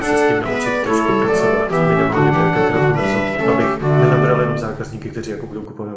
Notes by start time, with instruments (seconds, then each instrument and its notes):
0.00 double bass D4, saxophone D4, viola A4, trumpet F#5
0.41 double bass G#3, saxophone B3, viola B4, trumpet E5
0.64 trumpet D5
0.85 double bass A3, saxophone E4, viola A4, trumpet C#5
1.05 double bass G3
1.27 double bass F#3, saxophone A3, trumpet D5
1.68 double bass E3, saxophone B3, viola G4, trumpet E5
1.90 saxophone C#4
2.12 double bass D3, saxophone D4, viola F#4, trumpet F#5
2.32 double bass E3, viola G4
2.54 double bass F#3, viola A4
2.74 double bass D3, viola F#4
2.94 double bass G3, viola B4, trumpet E5
3.36 double bass A3, saxophone C#4, viola A4
3.60 viola G4
3.79 double bass D3, saxophone A3, viola F#4, trumpet D5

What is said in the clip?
se s tím naučit trošku pracovat, minimálně v nějakém krátkém horizontu, abych nenabral jenom zákazníky, kteří jako budou kupovat